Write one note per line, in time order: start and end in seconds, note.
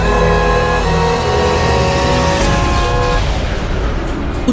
0.00 0.80 G#3
0.00 0.82 F4
0.00 0.82 B4
0.00 0.83 G#5
0.81 1.21 F#3
0.81 2.42 F#4
0.81 1.20 A#4
0.81 2.41 A#5
1.20 1.62 G#3
1.20 1.60 B4
1.62 2.02 A#3
1.62 2.79 C#5
2.02 2.39 B3
2.39 3.19 C#4
2.39 3.21 F4
2.39 3.21 G#5
2.79 3.19 B4